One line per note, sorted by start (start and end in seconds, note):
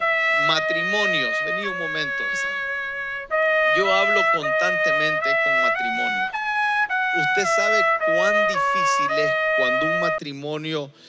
0.00 0.55 E5
0.55 1.63 D#5
1.63 3.28 C#5
3.30 3.84 D#5
3.84 4.39 E5
4.42 5.21 D#5
5.21 5.75 E5
5.75 6.30 F#5
6.33 6.88 G#5
6.89 7.44 F#5
7.44 7.99 E5
7.99 8.54 D#5
8.54 9.08 C#5
9.08 10.18 D#5